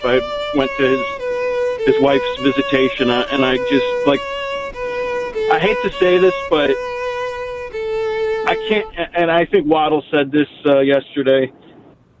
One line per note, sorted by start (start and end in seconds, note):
0.00 0.59 D5
0.59 1.19 C#5
1.19 1.78 B4
1.78 2.07 A4
2.07 2.36 B4
2.36 2.95 C#5
2.97 3.26 D5
3.26 3.53 C#5
3.53 4.13 B4
4.13 4.72 C#5
4.73 5.33 B4
5.33 5.61 A4
5.61 5.91 B4
5.91 6.51 C#5
6.51 7.70 B4
7.72 8.91 A4